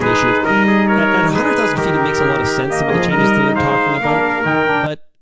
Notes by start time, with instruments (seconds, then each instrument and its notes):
0.00 double bass G#3, saxophone D#4, trumpet G#4 B4
0.43 double bass G3, trumpet A#4 D#5
0.67 trumpet G#4
0.87 trumpet A#4 C#5
1.34 double bass G#3, trumpet G#4 B4
1.76 double bass D#3, trumpet G4 A#4
2.67 saxophone A#3, trumpet D#5
2.88 double bass F3, trumpet G#4
3.10 double bass G3, saxophone D#4, trumpet A#4
3.55 double bass G#3, trumpet C5 F5
4.00 double bass A#3, saxophone D4, trumpet A#4
4.42 double bass D#3, saxophone D#4, trumpet G5
4.65 saxophone D4